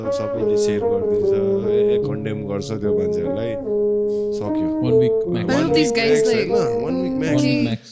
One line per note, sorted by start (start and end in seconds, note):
0.03 0.38 C#4
0.38 0.79 G#3
0.81 1.00 A#3
1.00 1.20 G#3
1.21 1.62 G3
1.62 2.02 G#3
2.02 2.83 C#3
2.83 3.23 G#3
3.24 3.63 C#4
3.63 4.44 G#3
4.46 4.86 D#4
4.87 5.25 A3
5.25 5.66 F3
5.67 6.05 A#3
6.05 6.45 A3
6.49 6.87 A#3
6.87 7.26 C4
7.26 7.67 D4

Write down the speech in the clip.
सबैले सेयर गरिदिन्छ ए कन्डेम गर्छ त्यो मान्छेहरूलाई। सक्यो। होइन one week max week max.